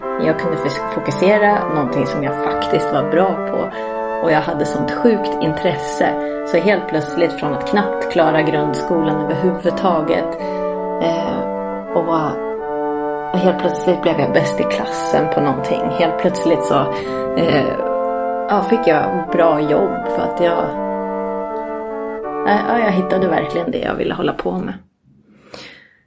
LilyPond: <<
  \new Staff \with { instrumentName = "flute" } { \time 4/4 \tempo 4 = 81 c''2 d''8 e''8 f''4 | e''4 a''4 fis''2~ | fis''8 e''8 fis''2.~ | fis''4 e''4 d''8 e''4.~ |
e''4 fis''2 d''4 | g''4 f''4 d''4 e''4 | f''4 g''4 f''2 | e''2 d''2 | }
  \new Staff \with { instrumentName = "horn" } { \time 4/4 g'4 a'4. cis''8 d''4~ | d''4 cis''4 a'2~ | a'2 cis''4 fis'4 | b'4 e'4 a'4 b'4 |
a'2. b'4~ | b'4 c''4 g'2 | c''4 b'4 a'4 d''8 c''8 | ais'4 a'2. | }
  \new Staff \with { instrumentName = "trombone" } { \time 4/4 e'2 f'8 g'8 a'4 | ais'8 g'8 e'4 d'2~ | d'2 cis'4 d'4~ | d'4 cis'4 d'2 |
cis'4 d'2. | e'2 d'4 c'4~ | c'4 e'4 f'8 e'8 d'4~ | d'4. cis'8 fis'2 | }
  \new Staff \with { instrumentName = "bassoon" } { \time 4/4 c'8 b8 a8 g8 f8 e8 d4 | g4 a4 d2 | d'4. cis'8 b8 ais8 b8 a8 | g8 fis8 g8 e8 fis4 g4 |
a4 d2 g4 | e4 a4 b4 c'4 | a4 e'4 d'8 c'8 ais8 a8 | g4 a4 d2 | }
>>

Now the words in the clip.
Jag kunde fokusera någonting som jag faktiskt var bra på. Och jag hade sånt sjukt intresse. Så helt plötsligt från att knappt klara grundskolan överhuvudtaget. Eh, och, och helt plötsligt blev jag bäst i klassen på någonting. Helt plötsligt så eh, ja, fick jag bra jobb för att jag, ja, jag hittade verkligen det jag ville hålla på med.